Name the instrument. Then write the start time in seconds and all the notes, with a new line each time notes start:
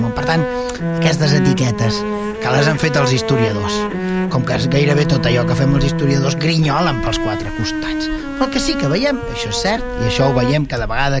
cello
0.00 B3
0.79 E3
1.23 F#3
1.57 G#3
2.35 A3
2.76 B3
3.13 A3
3.51 G#3
3.93 F#3
4.29 E3
6.68 E4
7.42 D#4
8.20 C#4
8.98 A#3
9.77 B3